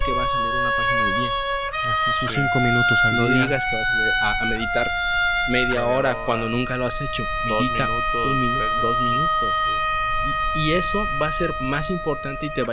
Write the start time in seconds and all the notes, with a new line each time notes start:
0.00 C#5
1.72 D#5
2.33 F5
3.46 F#5
4.59 F5
5.76 D#5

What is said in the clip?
que vas a leer una página al día. Así es, sus cinco minutos al día. No digas que vas a, meditar media, hora, cuando nunca lo has hecho. Medita un minuto, dos minutos. Y, eso va a ser más importante y te va